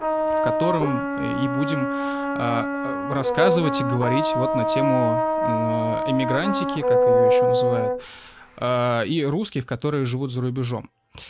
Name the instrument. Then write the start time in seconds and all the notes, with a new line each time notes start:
trombone
0.00 D#4
0.82 C#4
3.21 B3
3.59 C#4
4.04 D#4
6.41 C#4
6.79 B3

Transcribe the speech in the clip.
в котором и будем э, рассказывать и говорить вот на тему э, эмигрантики, как ее еще называют, э, и русских, которые живут за рубежом.